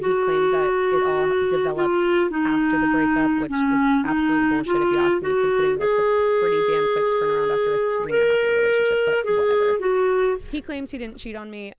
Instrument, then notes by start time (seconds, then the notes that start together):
clarinet
0.00 F#4
1.74 F4
2.30 D#4
3.48 C#4
4.04 D#4
4.65 F4
5.21 F#4
5.77 G#4
8.08 A#4
9.24 G#4
9.79 F#4